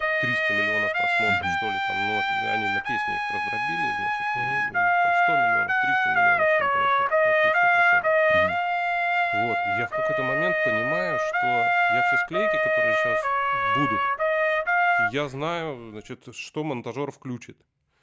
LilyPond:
\new Staff \with { instrumentName = "trumpet" } { \time 4/4 \tempo 4 = 127 dis''2 f''4 g''4~ | g''2 gis''2~ | gis''2 f''2 | fis''4 f''8 dis''8 cis''4 dis''4 |
f''4 dis''4 f''2~ | f''4 dis''2. | f''2 dis''2 | cis''2 dis''4 f''4 | }